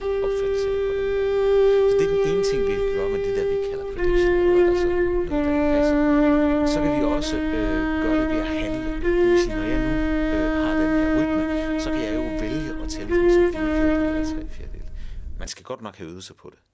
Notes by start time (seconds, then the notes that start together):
0.01 G4
3.96 F4
5.29 D4
7.21 D#4
9.02 F4
9.47 D#4
13.09 F4
13.52 D#4